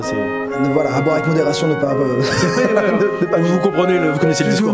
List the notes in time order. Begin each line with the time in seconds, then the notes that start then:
0.00 C4 D#4 G#4 D#5
0.47 C#4 F5
0.93 A#3 A#4
1.36 F#3 F#5
1.86 G#3 C4 G#4 D#5
3.25 G#4 C5
3.70 C#4 C#5 F5
3.92 C4
4.16 A#3 A#4 F#5